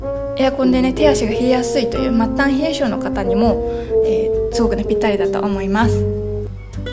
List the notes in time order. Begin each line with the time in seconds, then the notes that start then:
0.01 C#4
0.62 F#3
0.97 G#3
1.31 A#3
1.96 C4
2.58 C#4
2.90 C4
3.23 A#3
3.88 A3
4.52 A#3
4.84 G#3
5.16 G3
5.79 G#3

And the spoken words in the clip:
エアコンでね手足が冷えやすいという末端冷え性の方にも、えー、すごくねぴったりだと思います。